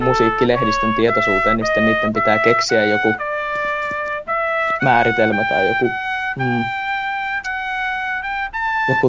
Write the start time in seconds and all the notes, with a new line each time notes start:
0.00 A4
0.53 C#5
1.07 E5
1.60 D#5
2.14 E5
2.68 F#5
3.18 D5
4.26 E5
4.79 F#5
5.31 G5
5.83 F#5
6.38 G5
7.43 F#5
8.22 G5
8.52 A5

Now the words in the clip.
musiikkilehdistön tietoisuuteen, niin sitten niiden pitää keksiä joku määritelmä tai joku mm, joku